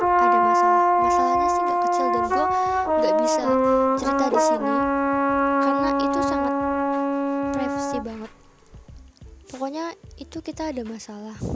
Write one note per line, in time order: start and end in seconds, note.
0.00 2.30 F4
2.30 2.86 F#4
2.86 3.42 D#4
3.42 4.00 C4
4.03 4.32 C#4
4.34 4.59 D#4
4.59 8.06 C#4